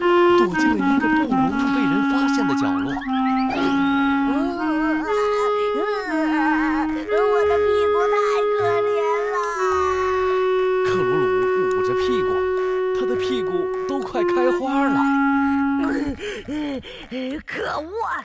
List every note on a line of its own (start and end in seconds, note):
0.00 0.50 F4
0.50 0.75 D#4
0.77 0.99 C#4
0.99 1.24 D#4
1.28 1.49 C4
1.49 3.01 C#4
3.03 3.52 C4
3.52 4.53 C#4
4.55 5.04 D#4
5.04 6.05 G#4
6.05 7.05 D#4
7.05 9.55 G#4
9.55 14.09 F#4
14.12 14.62 F4
14.62 16.13 C#4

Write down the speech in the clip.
躲进了一个不容易被人发现的角落。呃呃，我的屁股太可怜了。克鲁鲁捂着屁股，他的屁股都快开花了。可恶！